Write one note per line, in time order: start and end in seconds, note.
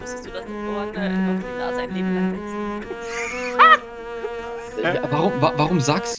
0.00 0.24 B3
0.26 0.46 A#3
0.46 0.93 G#3
0.96 1.41 F#3
1.41 1.88 B3
1.89 2.35 F#3
2.35 2.82 G#3
2.83 3.30 A#3
3.30 3.77 B3
3.77 4.71 A#3
4.71 5.66 B3
5.68 6.15 A#3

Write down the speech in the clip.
wusstest du, dass Ohren äh, genau wie die Nase ein Leben lang wächst. ja, warum, wa warum sagst